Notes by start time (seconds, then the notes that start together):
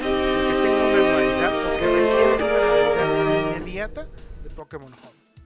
0.00 C4 D#4 G4 D#5
1.49 A#3
1.79 A3 F4 C5
2.11 G4
2.38 A#3 G#4 A#4 D5
2.97 D#3 G4 D#5